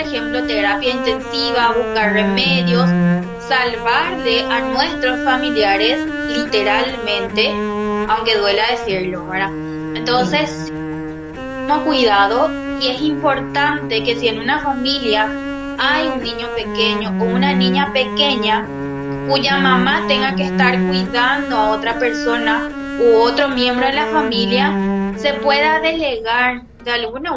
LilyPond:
\new Staff \with { instrumentName = "cello" } { \time 4/4 \tempo 4 = 74 d'4 c'8 ais8 a8 g8 f4 | ais4 c'4 d'4 dis'8 d'8 | c'8 ais8 gis4 ais4 dis4~ | dis2 c'4 cis'4 |
cis2 cis'4. c'8 | ais8 gis8 fis4 gis4 cis4 | fis8 gis8 fis4 cis'4 d'4 | cis'4 b8 a8 g4 a4 | }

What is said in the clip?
ejemplo, terapia intensiva, buscar remedios, salvarle a nuestros familiares literalmente, aunque duela decirlo, ¿verdad? Entonces, sí. cuidado y es importante que si en una familia hay un niño pequeño o una niña pequeña cuya mamá tenga que estar cuidando a otra persona u otro miembro de la familia, se pueda delegar de alguna